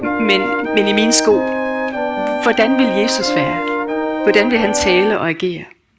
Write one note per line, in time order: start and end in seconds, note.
0.00 0.64 D4
0.00 0.65 F4
0.00 1.30 A#4
0.00 0.64 F5
0.64 1.28 D#4
0.64 1.93 D#4
0.64 1.29 G5
1.30 1.94 C4
1.30 1.92 C5
1.30 1.92 G#5
1.92 2.58 B3
1.92 2.58 D4
1.92 2.56 D5
1.92 3.21 G5
2.58 3.22 C4
2.58 3.22 D#4
2.58 3.55 C5
3.21 3.87 D4
3.21 3.86 F4
3.21 3.85 F5
3.55 4.17 A#4
3.87 4.51 D#4
3.87 5.15 G5
4.17 4.50 C5
4.52 5.15 B3
4.52 5.15 D4
4.52 5.15 D5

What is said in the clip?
men, men i mine sko, hvordan vil Jesus være? Hvordan vil han tale og agere?